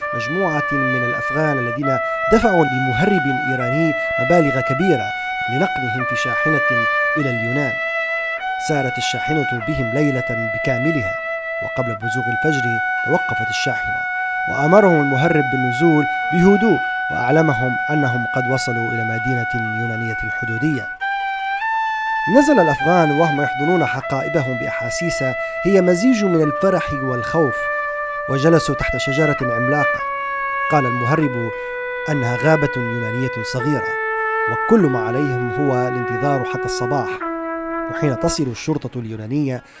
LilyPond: \new Staff \with { instrumentName = "trumpet" } { \time 4/4 \tempo 4 = 50 d''4. e''8 fis''4 e''4 | fis''4 d''4 e''4 fis''4 | e''2 fis''2~ | fis''1~ |
fis''4. g''8 a''4 g''8 fis''8 | e''2 d''2 | e''8 d''8 cis''4 b'2 | a'4 fis'2 e'4 | }